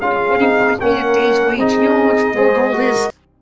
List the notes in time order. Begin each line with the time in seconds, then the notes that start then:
0.00 C#4 F4 G#4 F5
0.38 C4 D#4
0.80 A#3 C#4 A#4 F#5
1.56 C4 D#4 G#4 D#5
2.34 G#3 G#4 C5
2.72 F#4 A#4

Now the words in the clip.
What do you, what do you mean a day's wage? You know how much four gold is?